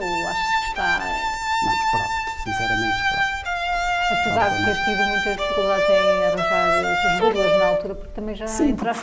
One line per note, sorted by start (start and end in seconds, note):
0.00 0.73 A5
0.75 0.99 G5
1.00 2.45 A5
2.45 3.43 G5
3.45 4.39 F5
4.39 5.37 G5
5.37 6.35 D5
6.37 6.83 E5
6.83 7.19 F5
7.20 7.32 A4
7.35 7.83 D5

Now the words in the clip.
ou achas que está. eh, Não, esperava, sinceramente esperava. Apesar de teres tido muitas dificuldades em arranjar eh, jogadores na altura, porque também já Sim, entraste